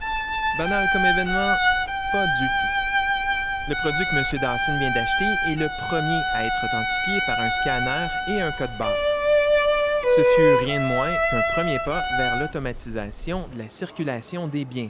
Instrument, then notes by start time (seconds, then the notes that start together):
violin
0.00 A5
0.63 G5
1.25 F#5
1.87 G5
3.70 F#5
4.35 G5
5.56 F#5
8.83 D5
10.03 B4
10.68 E5
11.89 F#5